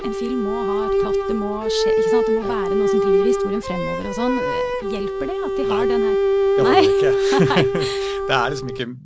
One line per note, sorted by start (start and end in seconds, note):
0.00 1.60 G4
1.61 2.41 A4
2.41 3.61 G4
3.62 4.01 C5
4.01 4.80 B4
4.80 8.80 G4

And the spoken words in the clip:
En film må ha et plott, det må, skje, det må ja. være noe som driver historien fremover og sånn. Hjelper det at de har Nei. den her? Det holder Nei. ikke. det er liksom ikke,